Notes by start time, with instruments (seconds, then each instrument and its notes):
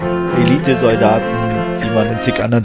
0.00 double bass F3, cello A3, flute C4, clarinet F4
0.29 double bass E3, cello G3
0.59 double bass F3, cello A3, flute F4, clarinet C5
0.91 double bass G3, cello A#3
1.20 double bass A3, cello C4
1.52 double bass F3, cello A3
1.81 cello A#3, double bass A#3, clarinet C#5
2.09 double bass C4, cello D#4, clarinet D#5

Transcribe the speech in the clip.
Elite-Soldaten, die man in zig anderen